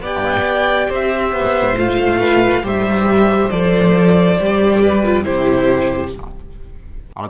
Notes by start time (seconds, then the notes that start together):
0.00 B3 G4 D5 G5
0.88 C4 C5 E5
1.32 B3
1.76 A3 F4 F5
2.19 B4
2.62 G3 G4 C5 E5
3.49 F3 A4 D5
4.39 G3 G4
4.81 B4
5.04 F4
5.23 C3 E4 G4 C5